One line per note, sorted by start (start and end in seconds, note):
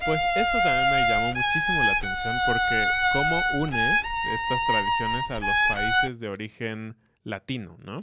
0.00 1.34 F5
1.34 2.02 G#5
2.02 3.70 F#5
3.71 4.03 G#5
4.03 5.38 A#5
5.41 5.75 G#5
5.76 6.08 F#5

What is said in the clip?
Pues esto también me llamó muchísimo la atención porque cómo une estas tradiciones a los países de origen latino, ¿no?